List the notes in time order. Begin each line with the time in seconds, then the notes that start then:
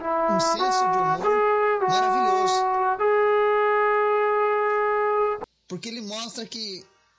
0.00 E4
0.59 F#4
1.24 G#4
1.80 F#4
2.99 G#4